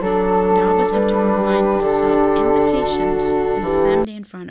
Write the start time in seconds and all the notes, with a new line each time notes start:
0.00 F#3 D4 A4
0.90 G3 B4
1.36 G4
1.79 D3 A4
2.72 F#4
3.61 E3 G4